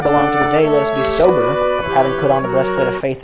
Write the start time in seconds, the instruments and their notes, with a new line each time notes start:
0.00 bassoon D4, clarinet A4, oboe D5, flute F#5
0.61 bassoon A3, oboe C#5, flute E5
0.94 clarinet G4
1.21 bassoon B3, clarinet F#4, oboe B4, flute D5
1.81 bassoon E3, clarinet G4, flute C#5
2.40 bassoon F#3, clarinet F#4, oboe A#4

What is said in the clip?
belong to the day, let us be sober, having put on the breastplate of faith